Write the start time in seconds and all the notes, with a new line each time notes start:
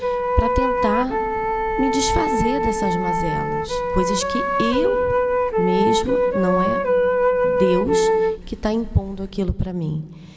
0.00 B4
1.09 A4
3.68 B4
4.20 C#5
4.72 B4
5.51 A4
6.06 B4
6.31 C#5
6.84 B4
7.87 A4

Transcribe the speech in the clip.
para tentar me desfazer dessas mazelas, coisas que eu mesma não é Deus que está impondo aquilo para mim,